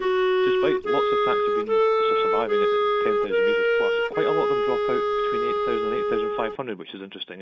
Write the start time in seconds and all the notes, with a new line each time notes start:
0.00 F#4
0.83 G#4
1.66 A4
2.46 G#4
3.29 A#4
4.11 G#4